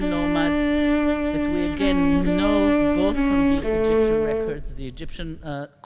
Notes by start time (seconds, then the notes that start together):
0.00 D4
1.78 C#4
2.25 D4
3.15 C#4
3.63 A3